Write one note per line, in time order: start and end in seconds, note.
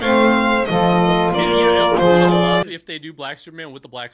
0.00 0.67 A3
0.00 0.66 C4
0.00 0.68 C5
0.00 0.65 F5
0.65 1.33 F3
0.65 2.63 F4
0.65 1.33 A4
0.65 1.31 D#5
1.33 1.99 A#3
1.33 1.98 A#4
1.33 1.97 D5
1.97 2.63 F3
1.97 2.63 G#4
1.97 2.30 C5
2.30 2.63 D5